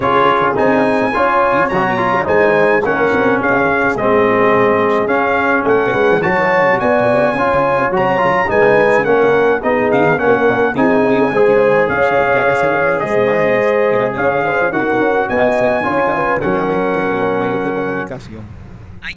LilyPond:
<<
  \new Staff \with { instrumentName = "trumpet" } { \time 4/4 \tempo 4 = 106 cis''4 gis''2 ais''4 | gis''4 fis''4 f''4 dis''4~ | dis''4 f''4 fis''4 a''4 | gis''2 ais''4 gis''4 |
fis''4 dis''8 f''8 fis''4 gis''4~ | gis''4 f''2 dis''4~ | dis''4 f''4 fis''4 gis''4~ | gis''4 fis''2. | }
  \new Staff \with { instrumentName = "horn" } { \time 4/4 gis'2 cis''2 | c''4 ais'4 gis'2~ | gis'2 a'8 b'8 cis''4 | d''4 cis''2 b'4 |
ais'4 gis'4 ais'4 gis'4 | c''4 cis''2 c''4~ | c''4 cis''8 c''8 ais'4 dis''4 | cis''8 b'8 ais'2. | }
  \new Staff \with { instrumentName = "trombone" } { \time 4/4 f'4 dis'4 f'4 fis'8 f'8 | dis'4 cis'2 c'4~ | c'4 cis'2 fis'4~ | fis'4 f'4 fis'8 f'8 dis'4 |
cis'4 dis'4 cis'4 dis'4 | gis'1~ | gis'2 fis'2 | f'4 cis'2. | }
  \new Staff \with { instrumentName = "tuba" } { \time 4/4 cis'4 c'4 cis'4 fis4 | gis4 ais8 c'8 cis'4 gis4~ | gis4 cis'4 a8 gis8 fis4 | b4 cis'4 fis4 gis4 |
ais4 b4 ais4 c'4 | gis4 cis'2 gis4~ | gis4 cis'4 dis'8 cis'8 b4 | cis'4 fis2. | }
>>